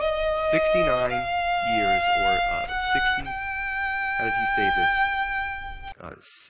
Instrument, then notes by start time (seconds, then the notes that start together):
violin
0.00 D#5
1.10 F5
2.67 F#5
3.24 G5